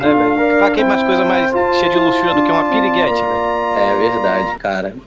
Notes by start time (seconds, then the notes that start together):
0.00 D4 F4 A4 F5
0.37 A#4 D5
0.76 C4 E4 C5 G5
1.51 F4 A5
1.91 E4
2.27 D4 D5
2.69 C4
3.05 A#3 A#5